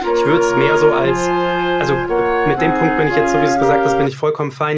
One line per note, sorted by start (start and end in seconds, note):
0.00 1.03 A#3
0.00 2.54 F4
0.00 1.05 A#4
0.00 1.05 C#5
1.03 2.05 F3
1.03 2.07 C5
1.03 2.07 G#5
2.07 2.55 A#3
2.07 2.57 C#5
2.07 3.09 F#5
2.55 3.06 C4
2.55 3.06 D#4
2.55 3.59 G#4
3.06 4.07 C#4
3.06 3.56 F4
3.06 4.07 F5
3.56 4.07 G4
3.56 4.07 A#4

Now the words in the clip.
Ich würde es mehr so als, also äh, mit dem Punkt bin ich jetzt, so wie du es gesagt hast, bin ich vollkommen fein.